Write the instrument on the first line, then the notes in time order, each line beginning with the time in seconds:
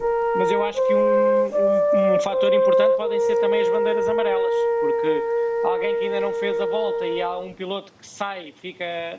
horn
0.00 A#4
0.74 C5
1.52 D5
2.29 C5
3.01 A#4